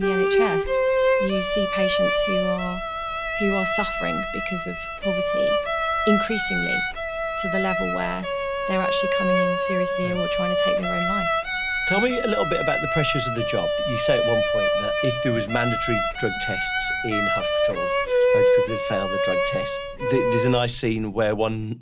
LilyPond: \new Staff \with { instrumentName = "violin" } { \time 4/4 \tempo 4 = 93 g'4 c''4 d''2 | e''2.~ e''8. d''16~ | d''8. e''4 fis''4 e''4~ e''16~ | e''8. cis''2. d''16~ |
d''8. e''4 fis''4 e''4~ e''16~ | e''8. d''2.~ d''16 | e''4 fis''4. e''8 d''8 cis''8 | b'4 cis''2 b'4 | }